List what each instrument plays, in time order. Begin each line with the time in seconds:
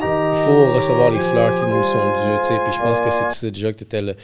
0.00 tuba D#3, trombone G4, horn D#5, trumpet A#5
0.57 horn C#5
1.13 tuba F3, horn C5, trumpet G#5
1.69 tuba G3, trombone F4
2.23 tuba G#3
2.79 tuba A#3, horn D5